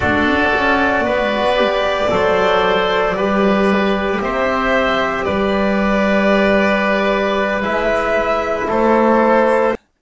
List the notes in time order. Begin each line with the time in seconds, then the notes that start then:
0.00 D4 F#4 A4 D5
0.55 C#4
1.04 B3 B4
1.56 G4
2.10 F#3 A4 C5
3.14 G3 G4 B4
4.20 C4 C5 E5
5.24 G3 B4 D5
7.61 G#3 E4 E5
8.68 A3 A4 C5